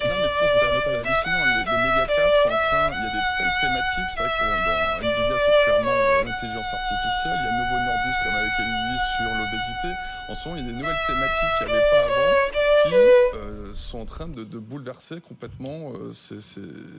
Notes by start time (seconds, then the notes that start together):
0.00 D5
1.04 E5
1.24 F#5
1.66 E5
2.08 D5
2.49 E5
2.91 F#5
4.16 E5
5.02 D5
5.83 C#5
6.26 F#5
10.82 E5
11.67 D5
12.08 C#5
12.53 D5
12.91 B4